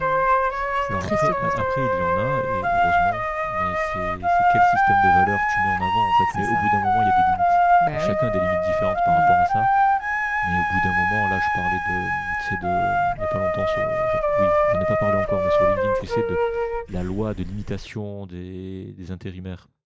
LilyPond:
\new Staff \with { instrumentName = "flute" } { \time 4/4 \tempo 4 = 114 c''4 cis''4 dis''8 cis''8 c''4~ | c''4 f''4 dis''2 | f''4 g''4 gis''4 ais''4 | gis''4 fis''4 f''4 dis''4~ |
dis''4 f''4 g''4 gis''4~ | gis''1 | f''4 dis''2 d''4 | dis''4 d''4 c''8 ais'4. | }